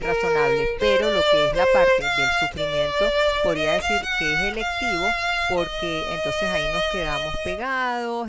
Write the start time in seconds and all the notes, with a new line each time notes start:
0.01 A#4
0.79 C5
1.02 D5
1.54 C5
2.00 F5
2.57 D5
3.55 D#5
3.81 F5
4.02 F#5
4.59 F5
5.56 D#5